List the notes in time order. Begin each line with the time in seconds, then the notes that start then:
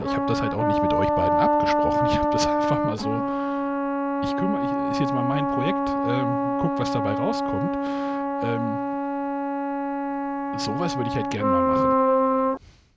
0.00 C#4
0.56 D4
3.01 C#4
11.38 C4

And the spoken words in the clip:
Ich habe das halt auch nicht mit euch beiden abgesprochen. Ich habe das einfach mal so. Ich kümmere, ich, ist jetzt mal mein Projekt, ähm, guck, was dabei rauskommt. Ähm, sowas würde ich halt gern mal machen.